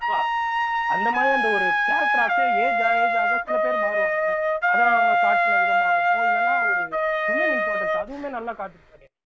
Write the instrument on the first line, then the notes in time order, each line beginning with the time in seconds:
trumpet
0.00 A#5
1.14 G#5
2.29 F5
3.47 D#5
4.61 F5
6.91 D#5